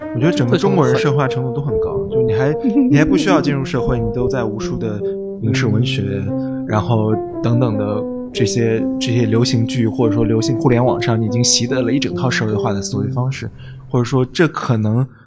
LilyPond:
\new Staff \with { instrumentName = "tuba" } { \time 4/4 \tempo 4 = 144 dis'8 d'8 c'8 ais8 a4 ais4 | a8 g8 a4 ais4 dis4 | f4 ais4 g4 f4 | g4 c2 c'4 |
f4 f'8 e'8 d'8 c'8 b4 | g4 c'2. | d'4 e'4 f'4 b4 | c'4 f4 g4 c4 | }